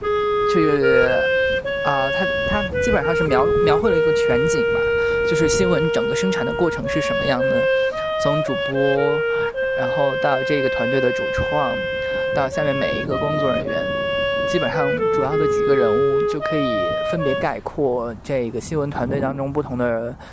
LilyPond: \new Staff \with { instrumentName = "clarinet" } { \time 4/4 \tempo 4 = 110 gis'4. ais'8 c''4 cis''4~ | cis''4 b'8 ais'8 gis'4 ais'4~ | ais'1~ | ais'8 cis''4 c''4 dis''4 cis''8 |
c''8 ais'4 c''2~ c''8~ | c''2. cis''4 | dis''4 cis''2 b'8 a'8 | gis'2 dis''4. cis''8 | }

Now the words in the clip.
去啊，他他基本上是描描绘了一个全景吧，就是新闻整个生产的过程是什么样的，从主播，然后到这个团队的主创，到下面每一个工作人员，基本上主要的几个人物就可以分别概括这个新闻团队当中不同的